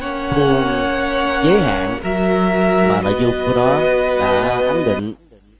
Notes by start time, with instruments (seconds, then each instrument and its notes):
0.00 cello A#3, viola C#4, violin C#5 F#5
2.01 cello F#3, viola F#4, violin A#4 E5
3.02 cello B3, violin B4 D#5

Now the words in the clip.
khuôn giới hạn mà nội dung của nó đã ấn định